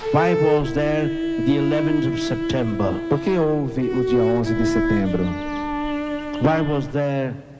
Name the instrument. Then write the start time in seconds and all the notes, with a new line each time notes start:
viola
0.01 A4
0.62 E4
3.80 F#4
4.44 E4
5.04 D4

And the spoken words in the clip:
Why was there the 11th of September? Por que houve o dia 11 de setembro? Why was there